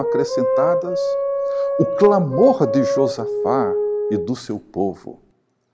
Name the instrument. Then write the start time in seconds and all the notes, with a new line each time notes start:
horn
0.00 A#4
0.27 C5
0.83 C#5
2.30 C5
2.58 C#5
3.17 G#4